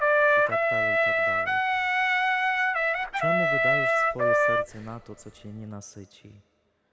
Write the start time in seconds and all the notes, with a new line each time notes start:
0.00 D5
0.50 E5
1.46 F#5
2.74 E5
2.94 F#5
3.13 G5
3.20 E5
4.19 D5